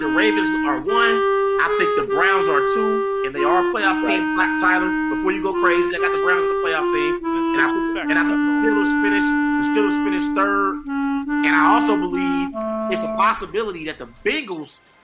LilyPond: \new Staff \with { instrumentName = "clarinet" } { \time 4/4 \tempo 4 = 144 dis'2 g'2 | gis'4 g'2. | f'4 dis'2.~ | dis'4~ dis'16 f'4 g'4.~ g'16~ |
g'16 f'4 e'2 d'8.~ | d'1~ | d'2 cis'4 d'4~ | d'4 cis'4 a2 | }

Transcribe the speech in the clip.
the Ravens are one. I think the Browns are two, and they are a playoff team. Tyler, before you go crazy, I got the Browns as a playoff team, Just and I, think, and I think that's the all. Steelers finish. The Steelers finished third, and I also believe it's a possibility that the Bengals